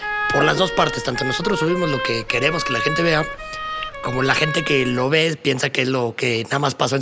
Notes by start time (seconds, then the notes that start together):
0.00 G#4
0.53 A#4
1.13 G#4
1.41 A#4
1.67 C5
2.27 C#5
3.37 D#5
3.92 C#5